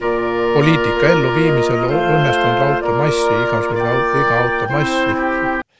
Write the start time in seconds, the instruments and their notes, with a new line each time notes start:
0.00 bassoon A#2, clarinet F4, oboe A#4, flute D5
0.94 bassoon A#3
1.44 flute D#5
1.89 bassoon A3, oboe C5, flute F5
2.80 bassoon A#3, oboe A#4, flute D5
3.74 oboe D5, flute G5
4.68 bassoon C4, clarinet E4, oboe C5
5.17 oboe G4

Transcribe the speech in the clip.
poliitika elluviimisel õnnestunud automassi, igasuguse, iga automassi